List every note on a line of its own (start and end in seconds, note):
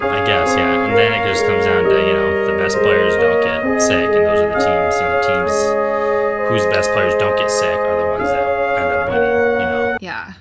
0.00 0.45 C#4
0.00 0.89 G#4
0.00 2.73 C#5
0.00 1.83 F5
0.45 0.90 C4
0.89 1.36 A#3
0.89 3.61 A#4
1.37 1.82 G#3
1.83 2.74 G3
1.83 4.53 D#5
2.73 3.17 G#3
2.73 3.17 C5
3.17 3.62 A#3
3.17 3.63 C#5
3.62 4.06 C4
3.62 9.08 G#4
3.62 5.01 D#5
4.06 4.52 G#3
4.53 5.44 C#4
4.53 5.44 F5
5.02 6.37 C#5
5.44 8.17 G#3
5.44 8.18 D#5
6.37 8.19 C5
8.18 9.09 C#4
8.18 9.98 C#5
8.18 9.09 F5
9.08 9.98 A#3
9.08 9.98 A#4
9.08 9.98 F#5